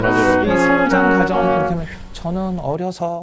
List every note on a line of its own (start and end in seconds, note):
0.00 0.45 B2
0.00 0.45 D#4
0.00 0.45 F#4
0.00 0.43 B4
0.43 0.88 F3
0.43 1.30 C#4
0.43 0.89 G#4
0.43 0.86 C#5
0.88 1.30 F#3
0.88 1.29 F#4
0.88 1.30 A#4
1.29 1.73 F#2
1.29 1.74 A#3
1.29 1.72 C#4
1.29 1.75 F#4